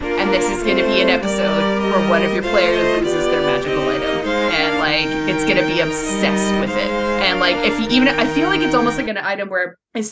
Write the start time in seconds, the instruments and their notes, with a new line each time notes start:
0.00 cello A#3, viola D4, violin F4 A#4
0.59 cello A3, viola C4, violin C5
1.20 cello G3, viola G4, violin A#4 D5
1.80 violin D#5
2.41 cello A3, viola F4, violin C5 F5
2.72 violin D#5
3.03 cello B3, violin G4 D5
3.65 cello C4, viola D#4, violin D#5
3.94 cello A#3
4.22 cello G#3, violin C5 F5
4.51 cello A#3, viola D4, violin A#4
4.86 cello D#3, viola D#4, violin G5
6.04 cello G3, violin D#5
6.65 cello G#3, violin C5 F5
7.24 cello A#3, viola D4, violin A#4
7.87 cello D#3, viola D#4, violin G5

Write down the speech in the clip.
And this is going to be an episode where one of your players loses their magical item and like it's going to be obsessed with it. And like if you even I feel like it's almost like an item where as